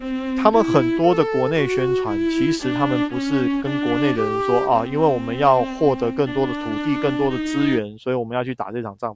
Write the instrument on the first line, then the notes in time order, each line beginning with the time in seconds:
viola
0.00 C4
0.53 E4
1.03 A4
1.56 F#4
2.06 E4
2.61 D4
3.10 C#4
3.65 D4
4.16 G4
4.68 C4
6.26 D4
7.29 D#4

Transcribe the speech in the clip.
他们很多的国内宣传，其实他们不是跟国内的人说啊，因为我们要获得更多的土地、更多的资源，所以我们要去打这场仗。